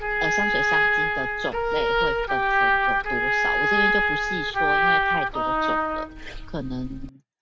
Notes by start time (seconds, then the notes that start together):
0.00 G#4
1.53 A#4
2.28 G4
3.04 G#4
4.54 G4
5.33 D#4